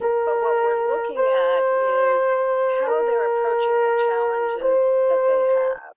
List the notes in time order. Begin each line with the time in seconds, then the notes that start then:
0.00 A#4
1.15 C5
2.87 A#4
4.62 C5